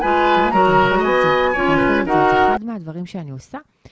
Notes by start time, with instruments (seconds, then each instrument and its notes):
0.00 bassoon G#3, clarinet F4, oboe B4, flute G#5
0.51 bassoon F#3, clarinet F#4, oboe A#4, flute A#5
0.98 bassoon B3, oboe D#5, flute G#5
1.53 bassoon C#4, clarinet F4, oboe C#5
1.77 oboe B4
2.05 bassoon D#4, clarinet F#4, oboe A#4, flute F#5